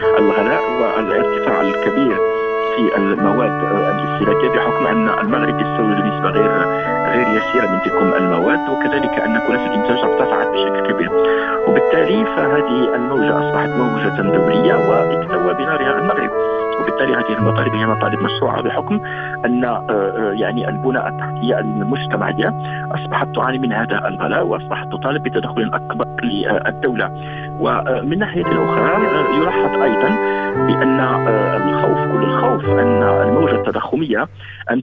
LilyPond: <<
  \new Staff \with { instrumentName = "trumpet" } { \time 4/4 \tempo 4 = 57 cis''4 e''4 cis''4 d''4 | cis''4 d''4 e''2 | fis''2 e''2~ | e''8 fis''4 e''4 d''4~ d''16 cis''16 |
d''8 cis''4 d''2~ d''8~ | d''1~ | d''2. c''4 | b'4 a'2 g'4 | }
  \new Staff \with { instrumentName = "horn" } { \time 4/4 a'4 b'4 a'2~ | a'1~ | a'4 b'4. a'4.~ | a'4. gis'4 a'4.~ |
a'1~ | a'1~ | a'2. g'4~ | g'2 fis'4 d'4 | }
  \new Staff \with { instrumentName = "trombone" } { \time 4/4 e'2. fis'4 | e'4 fis'4 cis'8 d'8 e'8 cis'8 | d'2~ d'8 cis'8 b8 cis'8~ | cis'8 d'8 cis'8 b4 fis'4 e'8~ |
e'4 fis'16 g'16 fis'2~ fis'8~ | fis'1~ | fis'2. e'4 | d'4 e'4 d'8 c'8 b4 | }
  \new Staff \with { instrumentName = "tuba" } { \time 4/4 a4 gis4 a4 d4 | a4 d4 a8 b8 cis'8 a8 | d'8 cis'8 b8 a8 g8 a4.~ | a8 d4 e4 fis8 gis8 a8~ |
a8 a,4 d2~ d8~ | d1~ | d2. e8 fis8 | g4 c4 d4 g,4 | }
>>